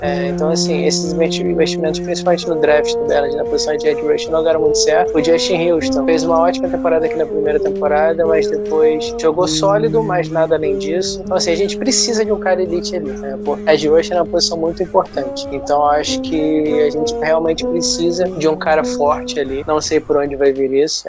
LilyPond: \new Staff \with { instrumentName = "tuba" } { \time 4/4 \tempo 4 = 99 f1 | ais2.~ ais8 a8~ | a8 b4 c'2 ais8 | gis8 g4 gis4 ais4 dis8~ |
dis4. g4 gis4.~ | gis1~ | gis4 cis'4. c'8 cis'8 b8 | ais4 b4 fis4 b4 | }